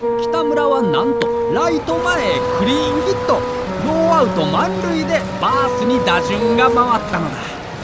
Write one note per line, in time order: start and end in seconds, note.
0.00 1.82 A#3
1.86 3.65 B3
3.65 5.47 F#3
5.49 6.38 B3
6.38 6.83 A#3
6.83 7.29 G#3